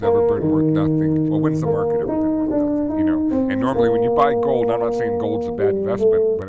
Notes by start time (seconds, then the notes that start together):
0.02 A#3
0.39 D#3
1.64 A#3
2.08 D#4
2.50 D4
2.89 D#4
3.30 C4
3.74 A#3
5.58 G3
5.98 A3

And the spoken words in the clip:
never been worth nothing. Well, when's the market ever been worth nothing? You know, and normally when you buy gold, I'm not saying gold's a bad investment, but